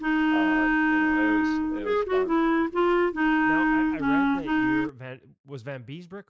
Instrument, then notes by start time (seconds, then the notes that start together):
clarinet
0.00 D#4
1.82 G#4
2.06 F#4
2.25 E4
2.72 F4
3.12 D#4
3.97 C#4
4.44 D#4